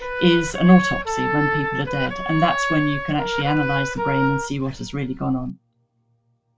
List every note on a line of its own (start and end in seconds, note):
0.00 0.53 B4
0.53 1.05 C#5
1.05 1.85 A4
1.85 2.09 B4
2.09 3.15 C#5
3.17 3.44 A#4
3.44 3.97 B4
3.97 4.50 A#4